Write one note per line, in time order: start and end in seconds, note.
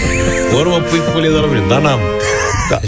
0.00 0.64 A3
0.00 0.61 C4
0.00 1.26 F4
0.00 0.63 C5
0.61 1.24 A#3
0.61 1.26 A#3
0.61 1.28 D5
1.26 1.89 G3
1.26 1.89 D#4
1.26 1.87 A#4
1.26 2.51 D#5
1.87 2.21 G#3
1.87 2.51 G#4
1.87 2.50 C5
2.21 2.51 A#3